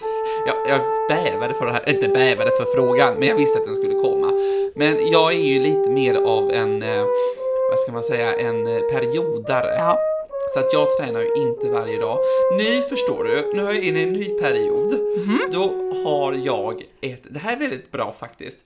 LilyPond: \new Staff \with { instrumentName = "horn" } { \time 4/4 \tempo 4 = 114 a'2.~ a'8 g'8~ | g'8 c''8 b'4 a'4 g'4~ | g'4 a'4 g'2~ | g'4 b'4 c''4 ais'4~ |
ais'2 dis''4. cis''8 | c''4 ais'4 gis'8 ais'8 c''4 | cis''8 b'8 ais'8 gis'8 fis'4 gis'4~ | gis'4 fis'2. | }